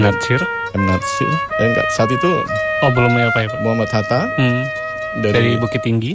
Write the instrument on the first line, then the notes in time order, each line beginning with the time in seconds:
trumpet
0.00 A#4
0.76 C5
0.99 C#5
1.49 D#5
1.97 C#5
2.47 D#5
2.94 F5
3.46 D#5